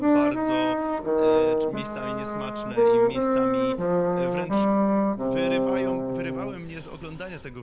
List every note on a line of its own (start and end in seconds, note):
0.00 0.33 D4
0.33 1.02 D#4
1.03 1.71 D#3
1.71 2.74 G#3
2.74 3.09 A#3
3.13 3.77 C4
3.77 4.46 F3
4.48 5.16 G3
5.16 6.54 C3